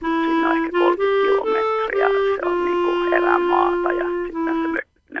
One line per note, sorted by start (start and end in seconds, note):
0.01 0.71 E4
0.71 0.95 F4
0.96 1.41 G4
1.41 1.89 A4
1.91 2.39 G4
2.40 4.31 F4
4.31 4.77 E4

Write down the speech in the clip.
sinne on ehkä 30 kilometriä, se on niin kuin erämaata ja sitten se mök, ne